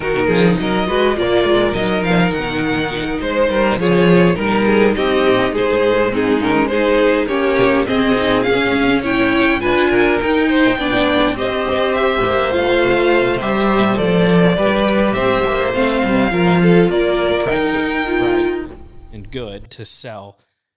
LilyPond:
<<
  \new Staff \with { instrumentName = "violin" } { \time 4/4 \tempo 4 = 103 ais'4 dis''4 d''4 dis''8 f''8 | fis''4. c''4 cis''4 ais'8~ | ais'8 dis''4 c''4 gis'8 ais'8 c''8~ | c''8 cis''4 dis''4 f''4 g''8~ |
g''8 gis''4 g''2 dis''8~ | dis''8 e''4 f''4. e''4 | d''2 e''4 f''4~ | f''4 d''4 g''2 | }
  \new Staff \with { instrumentName = "violin" } { \time 4/4 fis'8 gis'8 ais'8 b'8 ais'2~ | ais'4. c''8 ais'8 gis'4 ais'8 | gis'8 g'4 gis'4 dis'4 gis'8~ | gis'8 g'4 gis'2 cis''8~ |
cis''8 b'8 ais'4 c''8 d''4 c''8~ | c''1~ | c''4 b'4 c''2 | ais'8 a'8 ais'2. | }
  \new Staff \with { instrumentName = "viola" } { \time 4/4 dis'4. fis'8 f'4 dis'4~ | dis'2~ dis'8 f'4 dis'8~ | dis'2~ dis'8 c'8 cis'8 dis'8~ | dis'8 cis'4 c'8 dis'8 cis'4 e'8~ |
e'8 f'4 dis'4 d'4 g'8~ | g'4. f'4. g'4 | a'4 g'2 c'4 | f'2 dis'4 f'4 | }
  \new Staff \with { instrumentName = "cello" } { \time 4/4 dis8 f8 fis8 gis8 ais8 gis8 fis8 f8 | dis4. gis8 g8 f4 g8~ | g8 c'4 gis2~ gis8~ | gis8 ais4 c'4 cis'4.~ |
cis'8 d'4 dis'4 b4 c'8~ | c'4 ais8 a4. g4 | f4 g4 c'8 ais8 a8 g8 | f4 ais4 dis'2 | }
>>